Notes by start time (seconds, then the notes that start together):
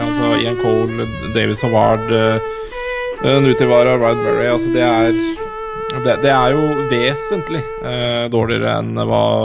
0.00 D4
0.44 F#4
0.88 C#5
1.57 B4
1.80 A4
2.71 B4
3.16 A4
4.01 G#4
4.50 E4
5.36 A4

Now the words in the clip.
Altså Ian Cole, Davis Havard, uh, Nutivara, Ryan Murray. Altså det er det, det er jo vesentlig eh, dårligere enn hva,